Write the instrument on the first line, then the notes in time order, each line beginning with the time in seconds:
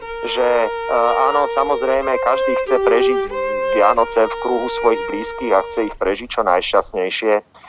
violin
0.00 A#4
2.01 C5
2.66 G4
3.30 C5
3.96 A#4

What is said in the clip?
že e, áno, samozrejme, každý chce prežiť Vianoce v kruhu svojich blízkych a chce ich prežiť čo najšťastnejšie,